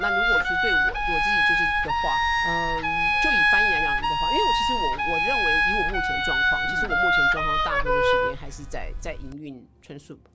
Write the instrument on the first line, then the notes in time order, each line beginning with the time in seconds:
oboe
0.00 F5
0.43 F#5
0.94 G#5
1.87 A#5
2.83 G#5
4.02 A#5
4.97 G#5
5.92 F#5
6.89 F5
7.35 D#5
7.69 C#5
7.85 B4